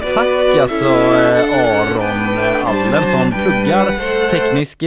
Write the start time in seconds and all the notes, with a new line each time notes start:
0.00 B3 F#4 B4 D5
0.67 C#4 E4 A4 E5
1.32 D4 F#5
1.67 C#4
1.99 B3 B4 G5
2.34 A3
2.64 G3 C5 A5
2.98 F#3
3.31 G3 B4 G5
3.64 F#5
3.97 A3 A4 C5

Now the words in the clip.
tack alltså eh, Aron eh, Allen som pluggar teknisk